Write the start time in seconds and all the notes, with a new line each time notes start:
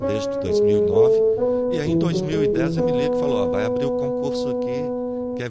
0.00 C#4
0.47 G#3
0.91 A3
1.37 B3
1.86 E3
2.12 F#3
2.31 G#3
2.52 E3
2.77 B3